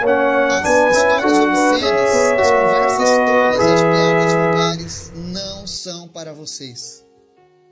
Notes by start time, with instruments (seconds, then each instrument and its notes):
0.00 tuba A#3, horn C#5
0.06 trombone C#4, trumpet F#5
0.61 tuba B3, trombone D4, horn B4, trumpet G#5
0.93 tuba C#4, trombone E4
1.19 tuba D4, trombone F#4, horn A4, trumpet F#5
1.52 horn B4
1.79 tuba C#4, trombone G#4, horn C#5, trumpet E5
2.12 tuba B3
2.37 tuba A#3, trombone F#4
2.96 tuba B3, horn B4, trumpet D#5
3.57 tuba E3, trombone G#4, trumpet E5